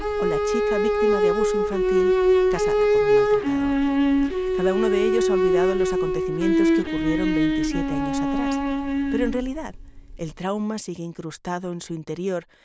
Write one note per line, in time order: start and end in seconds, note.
0.00 1.71 G#4
1.72 2.55 F#4
2.55 3.41 G#4
3.43 4.29 C#4
4.30 6.40 F#4
6.40 6.83 E4
6.86 7.70 D#4
7.70 9.42 C#4